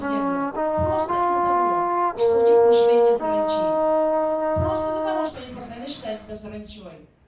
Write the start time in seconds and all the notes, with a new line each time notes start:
0.00 C#4
0.56 D#4
1.08 F4
2.15 A#3
3.19 D#4